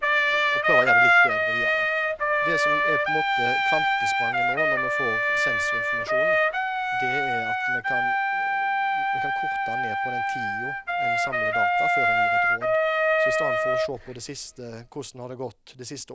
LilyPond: \new Staff \with { instrumentName = "trumpet" } { \time 4/4 \tempo 4 = 138 d''4. dis''8 f''4 dis''4~ | dis''4 d''2 g''4~ | g''2 f''8 dis''8 d''4~ | d''2 dis''4 fis''4~ |
fis''2 g''2~ | g''1~ | g''4 f''4 dis''8 f''4.~ | f''4 dis''2. | }